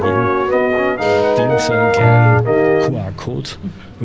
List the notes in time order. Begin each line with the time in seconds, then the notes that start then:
0.00 A#3 C#4 F#4 C#5
0.47 B3 D#5
0.77 C#4
0.97 G#3 D#4 B4 F5
1.22 F#5
1.36 G#5
1.48 A#3 A#4 F#5
1.70 F5
1.99 A#2 D4
2.21 G#4
2.43 D#3 A#3 G4 D#5